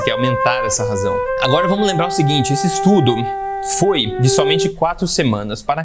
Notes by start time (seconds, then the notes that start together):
0.00 C5
0.77 B4
1.25 C5
1.76 G4
4.02 F#4
4.24 G4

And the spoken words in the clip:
quer aumentar essa razão. Agora vamos lembrar o seguinte: esse estudo foi de somente quatro semanas para